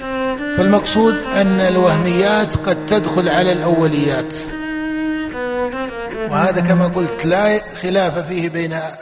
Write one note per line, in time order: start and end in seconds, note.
0.00 0.38 C4
0.38 0.78 D4
0.85 1.03 D#4
1.03 1.23 D4
1.23 1.42 C4
1.42 1.62 A#3
1.65 2.05 G#3
2.05 2.44 A#3
2.44 4.48 D#3
4.49 5.31 D#4
5.32 5.72 B3
5.72 5.89 C4
5.89 6.09 A#3
6.13 6.31 A3
6.31 6.51 G3
6.53 6.93 F3
6.93 7.34 A#3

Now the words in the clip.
فالمقصود أن الوهميات قد تدخل على الأوليات. وهذا كما قلت لا خلاف فيه بين